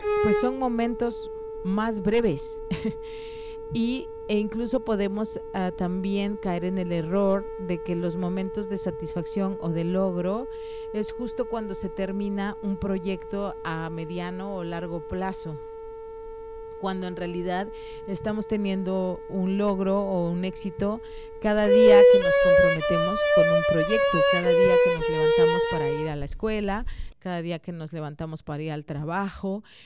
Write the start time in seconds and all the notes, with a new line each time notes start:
0.00 G#4
0.55 A4
21.66 B4
22.21 C#5
22.80 D5
23.87 C#5
24.43 B4
24.98 A#4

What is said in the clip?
pues son momentos más breves. Y e incluso podemos ah, también caer en el error de que los momentos de satisfacción o de logro es justo cuando se termina un proyecto a mediano o largo plazo cuando en realidad estamos teniendo un logro o un éxito cada día que nos comprometemos con un proyecto, cada día que nos levantamos para ir a la escuela, cada día que nos levantamos para ir al trabajo,